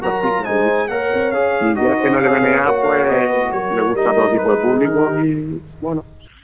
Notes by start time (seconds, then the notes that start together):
0.00 F#3 F#4 A#4 A#5
0.22 F4
0.44 G#3 D#4 C5 G#5
0.87 A#3 A#4 C#5 F#5
1.13 C4
1.31 C#4 G#4 F5
1.75 D#4 F#4 A#4 D#5
1.97 C5
2.17 C#4 C#5 F5
2.24 G#4
2.41 B3
2.64 A#3 F#4 F#5
2.83 F5
3.08 B3 D#5
3.27 B4
3.51 F#3 A#4 C#5
3.94 G3 D#4 D#5
4.37 G#3 B4
4.59 G#4
4.83 D#3 A#4
5.03 G4